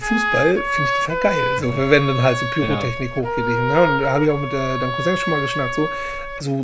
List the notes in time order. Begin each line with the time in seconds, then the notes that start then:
0.01 G#4
0.55 C#5
1.08 B4
1.61 C#5
3.24 A#4
4.28 C#5